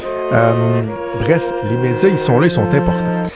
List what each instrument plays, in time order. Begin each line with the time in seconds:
0.00 cello A3, horn F#4, saxophone C5, clarinet D#5
0.83 cello A#3, horn F4, saxophone A#4, clarinet C#5
1.26 clarinet C5
1.66 cello D#3, horn F#4
2.47 cello F3, horn F4, saxophone A4
2.91 horn D#4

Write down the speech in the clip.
Euh, bref, les médias, ils sont là, ils sont importants.